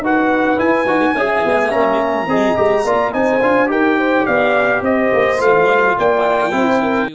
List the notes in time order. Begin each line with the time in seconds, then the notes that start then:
0.00 D#4 F#4 B4 F#5
0.57 E4 G#5
0.85 D#4 F#4
1.14 C#4 G#4 E5
1.44 B3
1.70 A#3 C#4 A#5
2.26 C4 G#4 D#5
2.55 G#3 G4
2.84 A#3 F4 D5
3.12 C4 D#4 C5 G#5
3.41 D4 F4
3.67 D#4 G4 A#4 G5
3.97 C5
4.26 B3 D5 F5
4.81 C4 C5 D#5
5.13 A#3
5.37 A3 F4 F5
5.97 A#3 D5 G5
6.51 C4 E4 C5
6.82 A#4